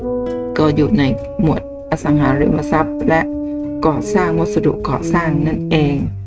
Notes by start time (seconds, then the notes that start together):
0.00 B3
1.00 C#4
2.04 D4
4.01 G#3
4.99 E3